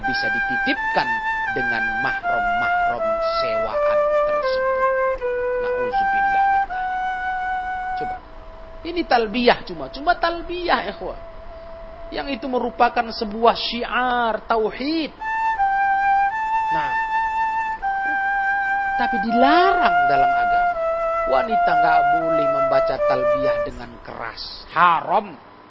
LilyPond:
\new Staff \with { instrumentName = "flute" } { \time 4/4 \tempo 4 = 81 g''4 a''4 g''4 f''4 | e''4 d''4 c''4 b'4 | g''4 fis''2 e''4~ | e''1~ |
e''1~ | e''8 a''8 g''4 a''2 | g''2 f''2 | e''4 f''4 e''4 d''4 | }